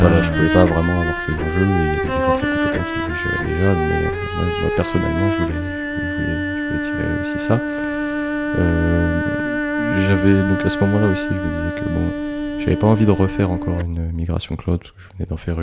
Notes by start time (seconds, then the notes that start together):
0.00 D4
0.32 D#4
0.69 F4
1.41 G4
2.07 C4
2.39 D4
2.77 E4
3.10 F4
3.45 G4
4.13 G#4
4.80 E4
5.51 D4